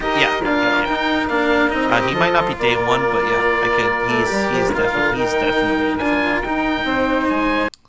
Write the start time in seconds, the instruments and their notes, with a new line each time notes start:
0.00 bassoon D#4, cello G4, saxophone A#4, oboe D#5
0.43 bassoon D4, cello F4, oboe F5
0.84 cello D#4, bassoon D#4, oboe G5
1.27 bassoon A#3, cello D4, oboe F5
1.69 bassoon C4, cello D#4, oboe D#5
1.91 cello G4
2.12 bassoon F3, cello F4, saxophone A4
2.58 bassoon A#3, saxophone A#4, oboe D5
4.06 bassoon A3
4.26 bassoon G3, cello G4
4.51 bassoon F3
4.73 bassoon D#3, cello F4, oboe F5
4.92 bassoon D3
5.13 bassoon D#3, cello D#4, oboe G5
5.98 bassoon D4, cello F4, oboe G#5
6.41 bassoon D#4, cello D#4, oboe G5
6.84 bassoon C4, saxophone C5
7.29 bassoon G#3, oboe G#5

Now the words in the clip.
Yeah, NFL. Yeah, yeah. Uh, he might not be day one, but yeah, I could. He's he's definitely he's definitely NFL bound in my opinion.